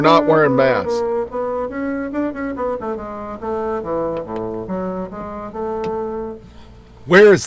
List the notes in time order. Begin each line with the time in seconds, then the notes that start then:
0.00 D4
0.41 B3
0.83 A#3
1.31 B3
1.68 C#4
2.12 D4
2.33 C#4
2.56 B3
2.80 A3
2.96 G#3
3.40 A3
3.82 E3
4.24 A2
4.67 F#3
5.10 G#3
5.52 A3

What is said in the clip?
not wearing masks. Where is